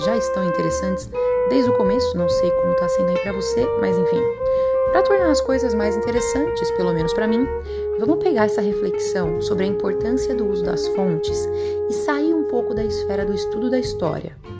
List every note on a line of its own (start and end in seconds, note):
0.00 1.05 C5
1.12 2.16 B4
2.16 3.25 C5
3.29 4.36 A#4
4.36 5.45 C5
5.45 7.64 A#4
7.64 14.19 G#4